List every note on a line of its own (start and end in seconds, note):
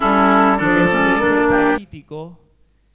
0.00 0.62 G3
0.00 0.58 C#4
0.00 0.57 E4
0.00 0.58 A4
0.57 1.18 F3
0.57 0.88 D4
0.57 1.47 A4
0.57 1.78 D5
0.90 1.20 C#4
1.18 1.78 A#3
1.18 1.78 D4
1.50 1.78 G4